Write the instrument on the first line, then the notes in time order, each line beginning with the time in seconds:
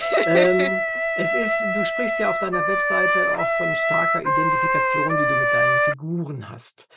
trumpet
0.00 E5
2.52 D5
3.37 E5
4.24 C5
5.09 D5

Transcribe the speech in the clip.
ähm, es ist, du sprichst ja auf deiner Webseite auch von starker Identifikation, die du mit deinen Figuren hast.